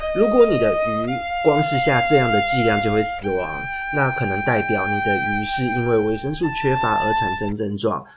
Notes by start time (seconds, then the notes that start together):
0.00 D#5
1.07 F5
3.22 G5
6.42 A5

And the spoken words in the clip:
如果你的鱼光是下这样的剂量就会死亡，那可能代表你的鱼是因为维生素缺乏而产生症状，